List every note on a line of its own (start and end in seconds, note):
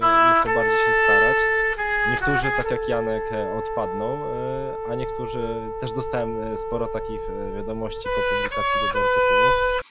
0.01 0.45 E4
0.46 1.76 A4
1.76 2.20 G#4
2.20 2.42 F#4
2.42 2.64 G#4
2.64 8.04 A4
8.04 8.48 B4
8.50 8.94 C#5
8.94 9.82 B4